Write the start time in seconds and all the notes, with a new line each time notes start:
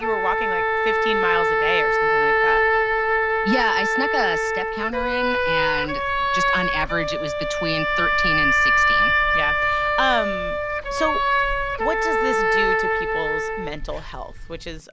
0.00 A4
4.92 B4
5.87 C#5
6.88 D5
10.84 C#5
11.78 A4